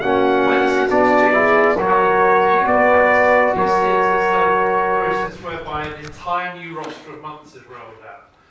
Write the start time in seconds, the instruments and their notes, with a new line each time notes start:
0.00 tuba A#3, trombone C#4, horn F#4, trumpet F#5
0.89 tuba B3, trombone D4, trumpet D5
1.32 trombone E4, horn G#4
1.77 tuba F#3, trombone F#4, horn A#4, trumpet C#5
2.65 tuba B3, horn B4, trumpet D5
3.55 tuba F#3, horn A#4, trumpet C#5